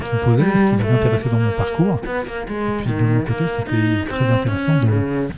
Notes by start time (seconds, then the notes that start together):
0.00 A#3
0.38 G3
0.82 A3
1.21 A#3
2.06 B3
2.27 A#3
2.48 G#3
2.86 D#3
3.28 A#3
3.66 D#4
4.09 C4
4.47 C#4
4.89 C#3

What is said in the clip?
qui me posaient, ce qui les intéressait dans mon parcours. Et puis de mon côté, c'était très intéressant de,